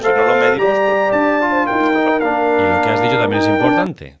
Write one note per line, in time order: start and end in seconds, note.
0.00 0.55 A3
0.00 0.58 A4
0.00 0.58 C5
0.00 0.58 F5
0.55 1.10 G3
0.55 1.41 G4
0.55 1.50 D5
0.55 1.12 A#5
1.12 1.67 D4
1.12 1.66 A5
1.41 1.93 F4
1.50 1.64 C5
1.65 2.22 D#4
1.65 3.86 A#4
1.65 2.20 G5
1.93 2.21 D#4
2.20 3.31 A#3
2.20 3.31 D4
2.20 3.30 F5
3.31 3.58 D#4
3.31 3.59 D#4
3.31 3.86 G5
3.59 3.86 D4
3.59 3.87 D4